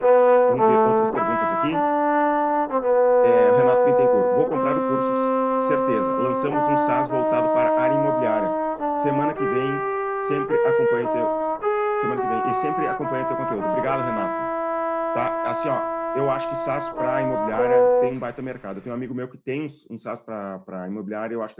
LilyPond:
\new Staff \with { instrumentName = "trombone" } { \time 4/4 \tempo 4 = 106 b4 a4 e'4 d'4~ | d'8. c'16 b2. | c'2.~ c'8 d'8~ | d'8 dis'2. d'8~ |
d'8 g'2 ais'4 dis'8~ | dis'8 gis'4 fis'4. e'4 | dis'8 e'2.~ e'8~ | e'2 dis'4 b4 | }